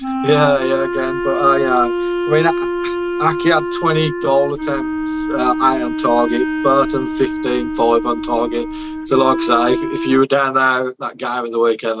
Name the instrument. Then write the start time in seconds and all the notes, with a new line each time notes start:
clarinet
0.00 C4
0.57 F4
4.54 D#4
9.08 E4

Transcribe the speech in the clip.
Yeah, yeah, again. But uh, yeah, I mean, Accy had 20 goal attempts, uh, 8 on target. Burton 15, 5 on target. So, like I say, if, if you were down there that game of the weekend,